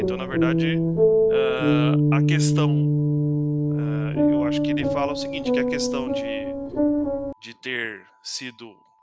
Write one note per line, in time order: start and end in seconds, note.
0.00 0.32 F#3
0.33 0.95 E3
0.95 1.58 A3
1.58 4.13 D3
4.16 4.80 D4
4.81 5.45 C#4
5.45 6.06 B3
6.06 6.70 C#4
6.75 7.03 D4
7.03 7.33 C#4